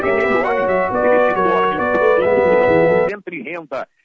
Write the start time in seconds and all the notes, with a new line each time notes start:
0.00 C#4 G4 A#4 E5
0.23 B3 B4
0.43 A#3 F#4 C#5 F#5
0.66 F#3 E5
0.90 B3 B4 D5
1.35 F#3 A#4 C#5
1.75 B3 B4 D5
1.99 A3
2.21 G#3 B3 E5
2.33 G3
2.44 F#3 A4
2.65 E3 G#4
2.87 F#3 A4